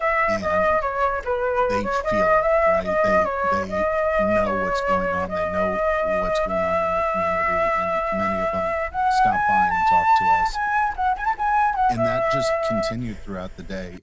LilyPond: \new Staff \with { instrumentName = "flute" } { \time 4/4 \tempo 4 = 148 e''4 dis''4 cis''4 b'4~ | b'8 cis''8 dis''4 e''4 dis''4 | cis''4 dis''2 cis''4~ | cis''4 dis''2. |
e''1~ | e''2 fis''4 gis''4 | a''2 gis''4 fis''8 gis''16 a''16 | gis''4 fis''8 e''2~ e''8 | }